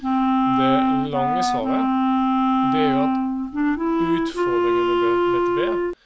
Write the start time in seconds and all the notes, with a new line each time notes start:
0.00 C4
1.09 B3
1.60 C4
3.52 D4
3.76 E4
4.34 F4